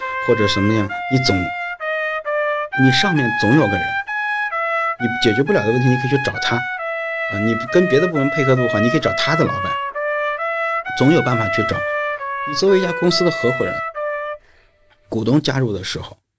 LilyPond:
\new Staff \with { instrumentName = "trumpet" } { \time 4/4 \tempo 4 = 133 c''2 f''2 | dis''4 d''4 g''4 gis''4 | g''4 gis''4 e''4 fis''4 | gis''2 fis''4 e''4~ |
e''4 dis''4 e''4 dis''4 | e''4 cis''4 d''4 e''4 | fis''4 e''4 d''4 cis''4 | b'4 e''2 d''4 | }